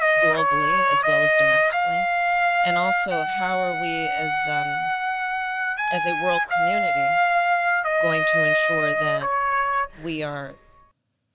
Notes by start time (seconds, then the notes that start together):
0.00 D#5
0.36 C#5
1.02 D#5
1.72 F5
3.10 F#5
5.77 G#5
6.50 F5
7.83 D#5
9.21 C#5